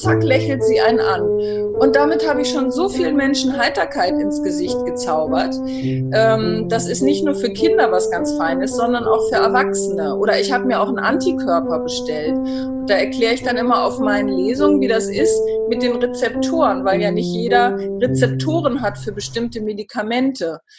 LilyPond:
\new Staff \with { instrumentName = "tuba" } { \time 4/4 \tempo 4 = 103 a,4 a4 gis4 a4 | b4 c'4 cis'4 d'4 | b4 c'4 c4 f4 | g4 a4 d'8 c'8 b8 a8 |
g2. c'4 | b4 c'2 b4 | c'4 g4 a4 b4 | c'4 f4 g4 c4 | }